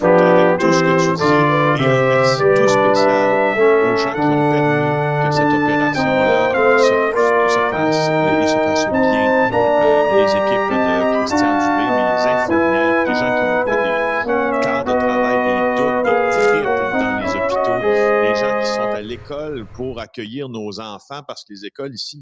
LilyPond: <<
  \new Staff \with { instrumentName = "trumpet" } { \time 4/4 \tempo 4 = 101 g'4 c''4 d''4 e''4 | d''4 e''2 fis''4~ | fis''4 a''4 g''4 f''8 dis''8 | d''4 g''2 a''4 |
ais''2 a''8 ais''16 b''16 a''4~ | a''4 gis''4 fis''4 gis''4 | fis''8 e''8 dis''2 f''4 | fis''4 e''8 dis''2~ dis''8 | }
  \new Staff \with { instrumentName = "horn" } { \time 4/4 d'4 g'4 a'8 b'8 c''4 | b'2 a'2~ | a'2 c''2 | ais'2. c''4 |
d''2 dis''4 f''4 | dis''4 b'2. | cis''4 b'2. | cis''8 dis''8 cis''4 c''2 | }
  \new Staff \with { instrumentName = "trombone" } { \time 4/4 b4 c'4 f'4 g'4~ | g'8 d'4. cis'4 d'4~ | d'2 dis'4 c'4 | f'4 dis'2. |
d'4 g'2 fis'4~ | fis'4 e'4 dis'4 e'4 | cis'4 fis'2 gis'4 | fis'8 dis'8 e'8 fis'8 gis'2 | }
  \new Staff \with { instrumentName = "tuba" } { \time 4/4 f4 e4 d4 c4 | g2 a4 d4~ | d4 d'4 c'8 ais8 a4 | ais4 dis4 dis'4 c'4 |
ais8 a8 g4 c'4 d'4 | b4 e'4 b4 gis4 | ais4 b2 ais8 gis8 | ais8 c'8 cis'4 gis2 | }
>>